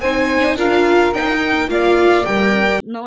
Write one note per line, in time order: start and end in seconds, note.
0.00 0.56 C4
0.00 0.57 D#4
0.00 0.57 C5
0.00 0.56 G#5
0.56 1.12 D4
0.56 1.13 F4
0.56 1.69 A#4
0.56 1.13 F5
1.12 1.68 D#4
1.12 1.69 G5
1.68 2.24 A#3
1.68 2.24 F4
1.68 2.80 D5
1.68 2.25 F5
2.25 2.80 G3
2.25 2.80 A#4
2.25 2.80 G5